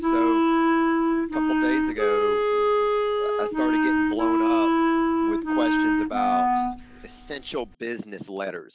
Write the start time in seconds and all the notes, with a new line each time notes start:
0.00 E4
1.28 D#4
1.96 G#4
3.51 D#4
4.15 E4
5.42 D#4
6.11 B3